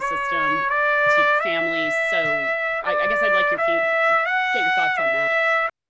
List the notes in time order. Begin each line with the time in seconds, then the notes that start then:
0.00 C#5
0.69 D5
1.40 E5
2.85 D5
3.57 E5
4.26 F#5
4.97 E5